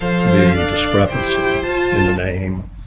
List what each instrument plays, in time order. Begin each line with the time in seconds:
0.00 cello F3, viola A4, violin C5 F5
0.54 cello D4, violin D5
1.06 cello E4, violin C5 G5
1.12 viola G4
1.62 viola F4, cello F4, violin A5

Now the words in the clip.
the discrepancy in the name